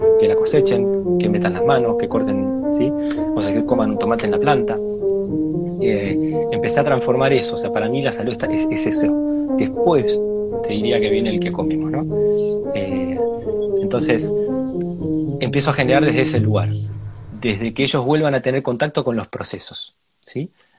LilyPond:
\new Staff \with { instrumentName = "tuba" } { \time 4/4 \tempo 4 = 114 a4 g4 f4 ais4 | c'4 d'4 dis'8 d'8 c'8 ais8 | gis4. g8 dis8 f8 g8 dis8 | ais1 |
dis'4 d'4 c'8 ais8 gis4 | ais8 gis8 g8 f8 dis4 gis4 | cis'8 c'8 ais8 gis8 g8 dis8 gis8 c'8 | f8 dis8 cis4 dis4 gis,4 | }